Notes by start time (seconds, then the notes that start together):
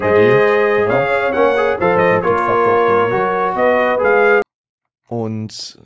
0.00 G#3 G#4 C5 D#5
0.88 C#4 C#5 F5
1.32 A#3 C#4 F#5
1.56 G#4
1.78 F3 A4 C5 F5
1.97 D#5
2.22 A#3 F4 A#4 C#5
3.09 F#3 F#4
3.55 B3 B4 D#5
3.98 G#3 G#4 F5